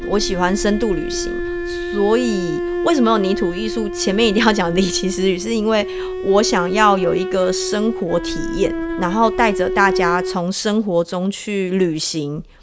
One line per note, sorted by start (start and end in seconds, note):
0.00 5.75 F4
5.75 8.06 F#4
8.06 9.20 E4
9.20 10.36 F#4